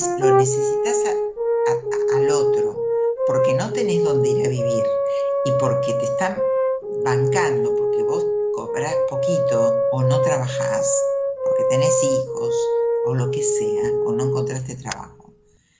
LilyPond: \new Staff \with { instrumentName = "horn" } { \time 4/4 \tempo 4 = 132 f'8 g'8 gis'2 ais'4 | gis'2 ais'4 c''4 | gis'2 cis''2~ | cis''2 c''4 gis'4~ |
gis'2. ais'8 c''8 | cis''2 c''4 cis''4~ | cis''4 c''2 ais'4~ | ais'4 gis'2. | }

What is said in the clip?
lo necesitas al otro porque no tenés dónde ir a vivir y porque te están bancando, porque vos cobras poquito o no trabajás, porque tenés hijos, o lo que sea, o no encontraste trabajo.